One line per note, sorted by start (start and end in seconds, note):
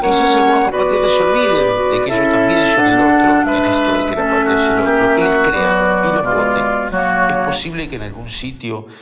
0.00 0.69 A#3
0.00 0.68 C#4
0.00 0.71 C#5
0.00 0.71 F#5
0.68 2.08 B3
0.68 1.37 F#4
0.68 2.08 B4
0.68 2.08 D5
1.40 1.73 G4
1.73 2.08 F#4
2.08 2.75 C#4
2.08 2.77 E4
2.08 3.46 A4
2.08 2.77 E5
2.75 3.44 D4
2.75 4.16 D4
2.75 3.44 F#5
3.44 4.14 G#3
3.44 4.15 B4
3.44 5.51 E5
4.15 4.84 A3
4.15 5.54 C#4
4.15 4.45 A4
4.45 4.79 F#4
4.84 5.52 A#3
4.84 5.19 G4
5.20 6.23 F#4
5.51 6.23 F#3
5.51 6.20 B3
5.51 6.89 D5
6.20 6.89 B2
6.20 6.92 G#3
6.20 6.91 F4
6.90 7.59 F#3
6.90 7.61 A#3
6.90 7.60 F#4
6.90 7.59 C#5